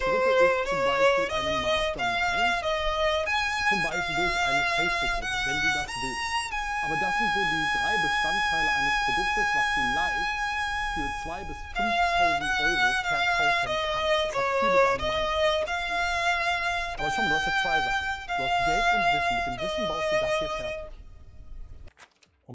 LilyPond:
\new Staff \with { instrumentName = "violin" } { \time 4/4 \tempo 4 = 92 c''4 cis''4 dis''4 f''4 | dis''4 gis''4 f''2 | fis''4 ais''4 gis''2~ | gis''1~ |
gis''2 f''4 fis''4 | f''4 dis''4 cis''4 dis''4 | f''2 g''2 | f''2 dis''2 | }